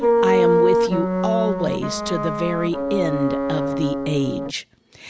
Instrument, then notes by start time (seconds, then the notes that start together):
bassoon
0.00 A#3
0.89 F#3
1.80 G#3
2.71 C#3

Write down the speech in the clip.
I am with you always to the very end of the age.